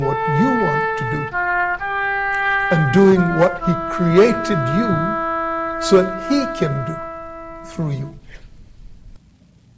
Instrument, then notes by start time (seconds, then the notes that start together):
oboe
0.00 A4
1.31 F4
1.79 G4
3.14 F4
3.59 E4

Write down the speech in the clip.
what you want to do and doing what He created you so that He can do through you.